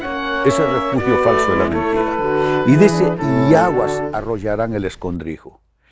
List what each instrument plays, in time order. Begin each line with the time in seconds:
0.00 cello A#3, horn C#4, saxophone C#5, oboe F#5
0.47 oboe E5
0.96 cello B3, horn F#4, saxophone B4, oboe D5
1.23 cello A3
1.47 cello G#3, horn E4
1.70 cello A3, saxophone A4, oboe C#5
1.95 oboe B4
2.18 cello D3, horn F#4
2.67 cello E3, horn E4, saxophone G#4
2.91 horn D4
3.17 cello A2, horn C#4, saxophone E4, oboe A4
3.65 cello D3, horn D4, saxophone F#4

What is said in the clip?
ese refugio falso de la mentira. Y dice, y aguas arrollarán el escondrijo.